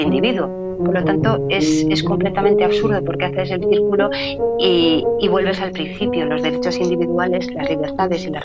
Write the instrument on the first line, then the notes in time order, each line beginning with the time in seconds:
tuba
0.05 F#3
0.79 F3
0.99 D#3
1.21 C#3
1.57 D#3
2.02 F3
2.18 F#3
2.41 G#3
2.81 C#3
3.60 G#3
3.98 C#4
4.38 A#3
4.79 B3
5.02 A#3
5.21 G#3
5.40 F#3
6.00 B3
7.59 C#4
7.99 F#3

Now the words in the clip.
individuo. Por lo tanto, es, completamente absurdo porque haces el círculo y, vuelves al principio. Los derechos individuales, las libertades y las